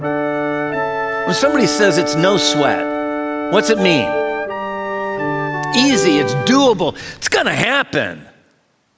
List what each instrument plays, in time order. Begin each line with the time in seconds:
0.00 tuba D4, trombone A4, horn D5, trumpet F#5
0.69 tuba C#4, horn E5, trumpet A5
1.40 tuba D4, horn D5, trumpet F#5
3.76 tuba A#3, trombone D4, trumpet G5
4.11 tuba A3
4.45 tuba G3, trombone G4, trumpet A#5
5.17 tuba D3, trumpet A5
5.52 trombone F#4
5.73 horn C5
5.88 tuba G3, trombone G4, horn B4, trumpet G5